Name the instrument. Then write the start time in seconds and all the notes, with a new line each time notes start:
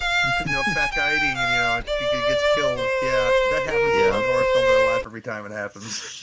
violin
0.00 F5
0.46 G#5
0.91 G5
1.34 F5
1.87 D5
2.76 C5
3.69 A#4
4.11 C5